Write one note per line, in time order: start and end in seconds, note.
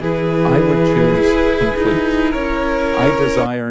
0.00 1.15 E3
0.00 3.47 E4
0.00 2.30 G#4
0.00 2.32 B4
1.16 1.74 E4
1.76 2.34 D#4
2.30 3.47 C#4
2.30 3.46 A#4
2.30 3.47 C#5